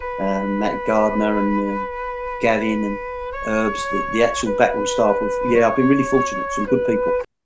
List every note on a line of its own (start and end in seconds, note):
0.00 3.32 B4
3.32 4.43 C#5
4.44 5.55 B4
5.55 6.66 C#5
6.67 7.22 B4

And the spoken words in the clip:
Um, Matt Gardner and uh, Gavin and Herbs, the, the, actual backroom staff. Of, yeah, I've been really fortunate. Some good people.